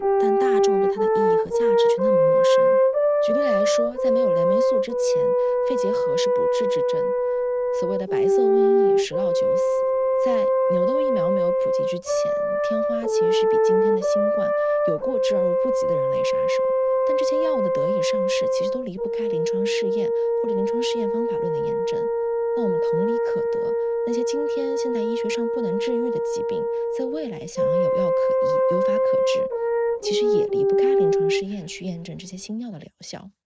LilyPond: \new Staff \with { instrumentName = "horn" } { \time 4/4 \tempo 4 = 61 g'4 a'8 ais'8 c''4 d''4 | c''4 b'2.~ | b'16 g'4 c''2~ c''8.~ | c''16 d''4 a'4 d''4 c''8.~ |
c''2.~ c''16 ais'8.~ | ais'1~ | ais'1 | c''2 ais'8 gis'8 g'4 | }